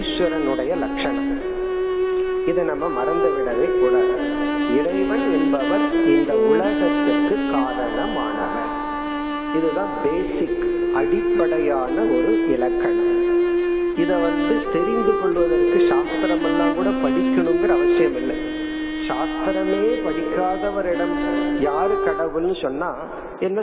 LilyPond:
\new Staff \with { instrumentName = "viola" } { \time 4/4 \tempo 4 = 86 dis'4 cis'4 fis'2 | g'4 fis'4 d'4 cis'4 | d'8 e'8 a8 d'4 cis'8 d'4~ | d'2. f'4~ |
f'4 e'4 f'2 | d'4 g'4 f'4 dis'8 d'8 | c'4 f'4 dis'2~ | dis'2 d'4 g'4 | }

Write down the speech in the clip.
ஈஸ்வரனுடைய லட்சணம். இதை நம்ம மறந்து விடவே கூடாது. இறைவன் என்பவர் இந்த உலகத்துக்கு காரணமானவர். இதுதான் பேசிக் அடிப்படையான ஒரு இலக்கணம். இத வந்து தெரிந்து கொள்வதற்கு சாஸ்திரம் எல்லாம் கூட படிக்கணுங்கிற அவசியம் இல்லை. சாஸ்திரமே படிக்காதவரிடம் யாரு கடவுள்னு சொன்னா என்ன